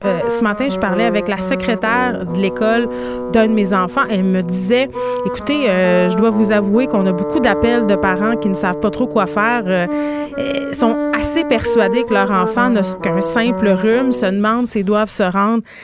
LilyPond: \new Staff \with { instrumentName = "bassoon" } { \time 4/4 \tempo 4 = 134 b8 ais8 gis8 fis8 f4 fis4 | fis,4 b,2.~ | b,2. b4 | gis4 a4 a,4 d4~ |
d1~ | d2 d'4 cis'4 | d'2 ais4 b8 a8 | g8 fis8 e4 fis4 b,4 | }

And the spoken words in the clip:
Ce matin, je parlais avec la secrétaire de l'école d'un de mes enfants, elle me disait "Écoutez, je dois vous avouer qu'on a beaucoup d'appels de parents qui ne savent pas trop quoi faire, sont assez persuadés que leur enfant n'a qu'un simple rhume, se demandent s'ils doivent se rendre